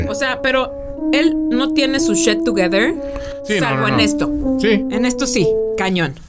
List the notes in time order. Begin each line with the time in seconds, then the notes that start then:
0.00 C#4
0.97 D#4
1.96 E4
2.93 C#4
3.92 D4
4.42 C4
4.90 B3
5.39 A3